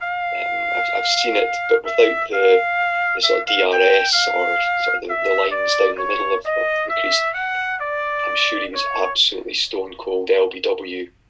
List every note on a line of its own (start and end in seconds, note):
0.00 1.83 F5
1.84 2.30 E5
2.32 3.22 F5
3.22 3.45 E5
3.46 3.69 F5
3.71 4.12 G5
4.12 5.04 F5
5.08 5.50 E5
5.50 5.96 D5
5.97 6.42 C#5
6.45 6.89 D#5
6.89 7.33 E5
7.33 7.79 F#5
7.79 8.71 D5
8.73 9.19 C#5